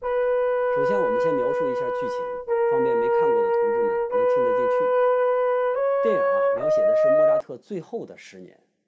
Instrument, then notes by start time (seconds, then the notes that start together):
horn
0.01 B4
2.47 A#4
4.11 B4
5.75 C#5
6.60 D#5